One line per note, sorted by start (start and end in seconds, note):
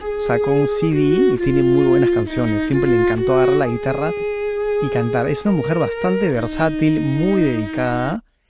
0.00 0.91 G#4
0.91 1.37 F#4
1.37 2.26 F4
2.26 2.71 D#4
2.72 3.17 F4
3.17 3.62 F#4
3.63 5.45 G#4
5.45 6.34 A#4
6.34 8.16 D#4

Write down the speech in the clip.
Sacó un CD y tiene muy buenas canciones. Siempre le encantó agarrar la guitarra y cantar. Es una mujer bastante versátil, muy dedicada,